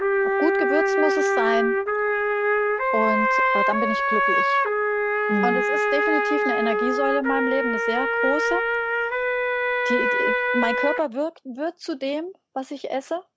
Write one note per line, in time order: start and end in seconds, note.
0.00 1.86 G4
1.86 2.79 G#4
2.79 3.71 C5
3.71 4.65 C#5
4.65 7.23 G#4
7.24 9.10 A#4
9.10 10.98 B4